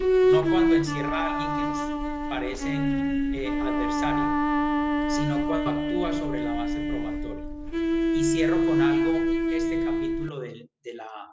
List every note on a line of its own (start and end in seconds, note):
0.00 0.43 F#4
0.43 0.86 E4
0.86 2.57 D4
2.58 3.43 C#4
3.43 7.71 D4
7.71 10.29 E4